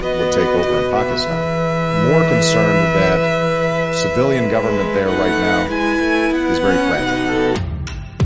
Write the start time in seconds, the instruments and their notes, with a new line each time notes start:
0.00 cello B3, viola F#4, violin B4 D#5
0.64 cello B2
0.94 violin E5
1.26 cello E3, viola G#4
4.41 cello G#3
5.02 cello A3, viola D#4, violin F#5
5.67 cello G#3, viola E4, violin G#5
6.00 cello A3
6.30 cello B3, violin F#5
6.63 viola C#4
6.94 cello B2, viola D#4
7.26 violin A4